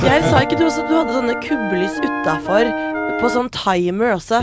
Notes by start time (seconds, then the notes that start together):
0.00 A#3 D4 A#4 F5
1.46 D#4 G5
1.92 D4 F4 G#5
2.43 D#4 G5
2.91 G#4 F5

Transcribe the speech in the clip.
Jeg sa ikke du også at du hadde sånne kubbelys utafor på sånn timer også?